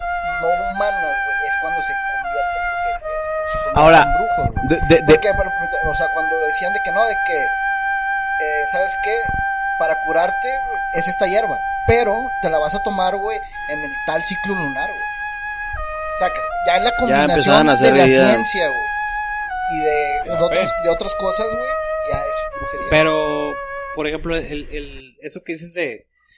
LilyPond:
\new Staff \with { instrumentName = "flute" } { \time 4/4 \tempo 4 = 80 f''4 g''2 f''4 | dis''4 f''4 g''2~ | g''1~ | g''1~ |
g''2 gis''2~ | gis''4 dis''4 f''4 g''4 | gis''2 fis''4 e''4 | dis''2 cis''2 | }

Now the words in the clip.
no humanas, güey, es cuando se convierte en brujería, güey, o se convierte Ahora, en brujos, güey. De, de, de- Porque, o sea, cuando decían de que no, de que, eh, ¿sabes qué? Para curarte, güey, es esta hierba. Pero te la vas a tomar, güey, en el tal ciclo lunar, güey. O sea, que ya es la combinación de la ciencia, güey. Y de, Y de, otros- fe. de otras cosas, güey, ya es brujería. Pero, por ejemplo, el, el, eso que dices de,